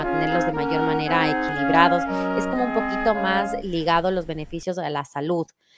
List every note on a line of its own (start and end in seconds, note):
0.00 0.27 C#4
0.00 0.26 F4
0.00 0.52 G#4
0.00 0.53 F5
0.26 0.52 C4
0.26 0.51 D#4
0.52 1.03 A#3
0.52 1.03 C#4
0.52 1.03 A#4
0.52 1.56 F#5
1.04 1.53 C4
1.04 1.55 D#4
1.04 2.06 G#4
1.53 2.05 C#4
1.53 2.57 C#4
1.53 2.07 F5
2.06 2.58 F#3
2.06 2.56 A#4
2.06 3.09 D#5
2.56 3.09 G#3
2.56 3.10 C4
2.56 3.58 G#4
3.10 3.62 C#3
3.10 3.62 G#3
3.10 3.63 F5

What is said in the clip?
a tenerlos de mayor manera equilibrados. Es como un poquito más ligado los beneficios a la salud.